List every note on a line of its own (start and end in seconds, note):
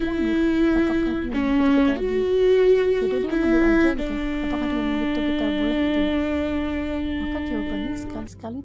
0.00 1.31 E4
1.33 1.96 C#4
1.96 3.28 F#4
3.30 3.96 E4
3.97 8.25 D4